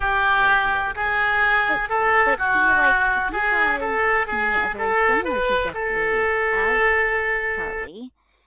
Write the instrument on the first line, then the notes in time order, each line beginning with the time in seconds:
oboe
0.00 G4
0.95 G#4
1.89 A4
2.38 F#4
3.32 G#4
3.80 A4
4.27 G#4
4.78 A4
5.24 B4
5.74 A4